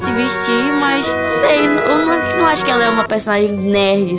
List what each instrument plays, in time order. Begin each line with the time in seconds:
0.00 tuba F#3, trombone F#4, trumpet A#4 C#5
1.01 tuba B3, trumpet B4 D#5
1.29 tuba A#3
1.55 tuba G#3, trombone G#4, trumpet E5
1.79 tuba A#3
2.05 tuba B3, trombone F#4, trumpet D#5
2.54 tuba F#3, trumpet A#4 C#5
2.82 trombone E4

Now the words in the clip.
se vestir, mas não sei, eu não, não acho que ela é uma personagem nerd,